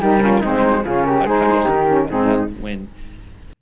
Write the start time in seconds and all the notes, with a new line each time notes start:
0.00 G3 D#4 G4 A#4
0.20 C#4 F4
0.40 G#3 C4 D#4 C5
0.83 C#3 C#4 F4 G#4
1.03 G4 A#4
1.24 G#3 D#4 G#4 C5
1.64 D#3 G4 A#4
1.87 C#4
2.09 G#2 C4 D#4 G#4